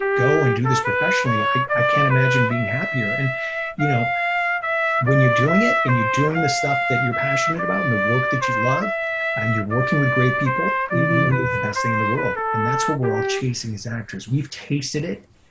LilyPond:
\new Staff \with { instrumentName = "trumpet" } { \time 4/4 \tempo 4 = 143 g'4. a'8 b'4 cis''4 | d''4 b'4 e''2~ | e''4 f''2 e''4 | d''4 e''4 c''4 f''4~ |
f''4 e''4 d''2 | c''4 e''2 d''4~ | d''4 c''4 d''4 b'4 | c''4 b'8 a'4. g'4 | }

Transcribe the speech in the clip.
go and do this professionally, I, I can't imagine being happier. And, you know, when you're doing it and you're doing the stuff that you're passionate about and the work that you love, and you're working with great people, mm-hmm. it really is the best thing in the world. And that's what we're all chasing as actors. We've tasted it.